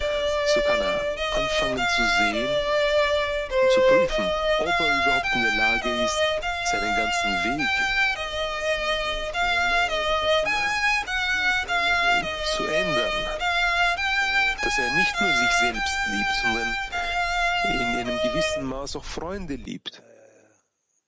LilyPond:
\new Staff \with { instrumentName = "violin" } { \time 4/4 \tempo 4 = 103 d''2 dis''4 f''4 | d''2 c''4 dis''4 | f''4 g''4 dis''4 f''4~ | f''4 g''4 dis''2 |
f''4 dis''4 gis''4 fis''4 | f''4 dis''2 f''4 | g''4 gis''4 f''4 g''4~ | g''4 f''2 dis''4 | }